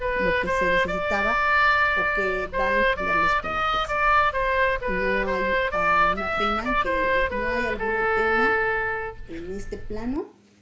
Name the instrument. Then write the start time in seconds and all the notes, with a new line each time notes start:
oboe
0.00 B4
0.45 C5
0.87 D5
2.52 C5
2.96 D5
3.42 D#5
3.87 D5
4.32 C5
4.81 B4
5.25 C5
5.71 D5
6.16 E5
6.65 D5
6.85 C5
7.30 B4
7.79 A4